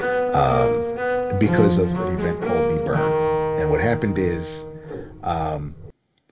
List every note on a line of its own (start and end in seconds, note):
0.00 0.49 B3
0.49 0.96 A#3
0.96 1.46 B3
1.47 1.95 F3
1.95 2.18 F#3
2.18 2.42 G#3
2.44 2.94 A#3
2.94 4.90 D#3